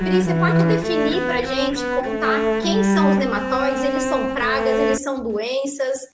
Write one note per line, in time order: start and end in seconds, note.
0.00 0.25 F#3
0.25 0.83 E3
0.83 1.12 A3
1.14 1.43 B3
1.44 1.73 C4
1.74 2.04 B3
2.04 2.62 A3
2.62 3.21 G3
3.21 4.38 C4
4.40 4.98 A3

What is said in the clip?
Pri, você pode definir pra gente, contar quem são os nematóides? Eles são pragas, eles são doenças?